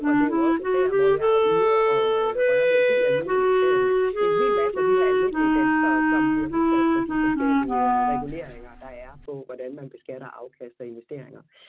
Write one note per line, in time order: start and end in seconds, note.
0.00 0.28 D4
0.28 0.57 E4
0.61 0.89 F#4
0.89 1.18 G4
1.18 2.34 A4
2.34 3.22 B4
3.25 4.12 F#4
4.12 4.71 G#4
4.73 5.30 F#4
5.30 6.48 D#4
6.49 7.06 E4
7.06 7.35 D#4
7.35 7.64 C#4
7.66 8.24 B3